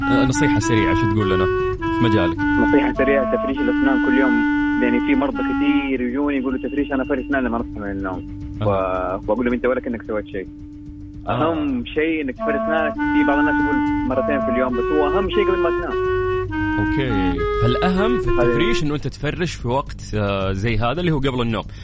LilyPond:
\new Staff \with { instrumentName = "clarinet" } { \time 4/4 \tempo 4 = 102 cis'8 d'8 e'4 fis'4 e'4 | d'4 a4 d'2~ | d'4 cis'4 d'2~ | d'1~ |
d'1~ | d'4 a4 d'2 | a4 fis'4 f'4 fis'4 | dis'4 cis'8 gis'4 fis'8 f'4 | }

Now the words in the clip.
آه، نصيحة سريعة شو تقول لنا في مجالك. نصيحة سريعة تفريش الأسنان كل يوم. يعني في مرضى كثير يجوني يقولوا تفريش أنا فرش أسنان لما اصحى من النوم. ف... وأقول لهم أنت ولا كأنك سويت شيء. آه. أهم شيء إنك تفرش أسنانك. في بعض الناس يقول مرتين في اليوم بس هو أهم شيء قبل ما تنام. أوكي. فالأهم في التفريش إنه أنت تفرش في وقت آه، زي هذا اللي هو قبل النوم.